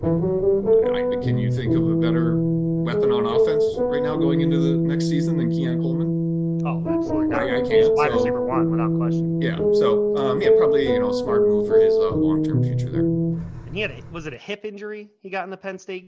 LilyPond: \new Staff \with { instrumentName = "tuba" } { \time 4/4 \tempo 4 = 144 e8 fis8 g8 a8 b4 b,4 | e2. gis4 | a4 b4 e2~ | e1~ |
e8 e'8 dis'8 cis'8 b8 a4 b8~ | b8 e2~ e8 gis4~ | gis4 a4 b4 gis4 | a4 dis4 b,4 e4 | }